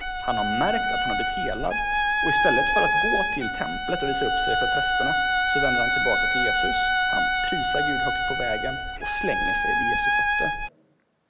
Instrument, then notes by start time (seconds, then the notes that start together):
violin
0.00 F#5
1.69 G#5
3.40 F#5
9.00 G#5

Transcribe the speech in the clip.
Han har märkt att han har blivit helad och istället för att gå till templet och visa upp sig för prästerna så vänder han tillbaka till Jesus. Han prisar Gud högt på vägen och slänger sig vid Jesu fötter.